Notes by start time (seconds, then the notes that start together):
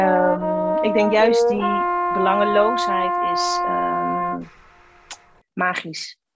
0.00 D4
0.39 D#4
1.17 A#3
1.60 F4